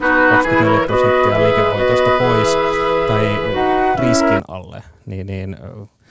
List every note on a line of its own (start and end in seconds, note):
0.00 0.44 B3
0.00 0.44 D#4
0.00 0.43 F#4
0.00 0.63 B4
0.43 0.88 E3
0.43 0.87 E4
0.43 0.65 G#4
0.63 0.87 A#4
0.63 0.85 C#5
0.87 1.32 B3
0.87 1.31 F#4
0.87 4.18 B4
0.87 1.30 D#5
1.30 1.54 E3
1.30 1.74 G#4
1.30 1.74 E5
1.56 1.76 G#3
1.74 2.20 B3
1.74 2.18 F#4
1.74 2.19 D#5
2.19 3.53 E3
2.19 3.50 G#4
2.19 3.51 E5
3.50 3.97 D#4
3.50 3.94 F#4
3.50 3.96 F#5
3.96 4.40 C#4
3.96 4.40 E4
3.96 4.40 E5
4.19 4.40 A#4